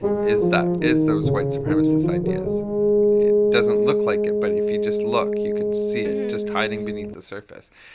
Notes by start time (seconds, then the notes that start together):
0.02 G#3
0.40 F3
0.80 D#3
1.24 C#3
1.66 D#3
2.02 F3
2.26 F#3
2.44 G#3